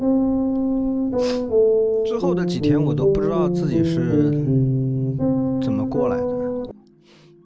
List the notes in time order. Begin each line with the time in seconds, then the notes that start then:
0.00 C4
1.12 B3
1.49 A3
2.20 F3
2.60 D3
2.99 G3
3.33 F3
3.71 E3
4.09 D3
4.44 C3
5.19 C4
5.94 B3